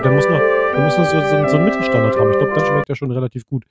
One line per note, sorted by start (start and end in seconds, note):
0.00 0.36 G3
0.00 2.47 G4
0.00 0.35 B4
0.00 0.73 D5
0.35 0.71 A3
0.35 0.70 C5
0.71 1.07 B3
0.71 1.79 D5
0.71 1.43 G5
1.07 1.43 G3
1.43 2.14 C4
1.43 2.13 E5
1.79 2.49 C5
2.15 2.84 G3
2.15 2.84 D5
2.50 2.84 F4
2.50 2.84 B4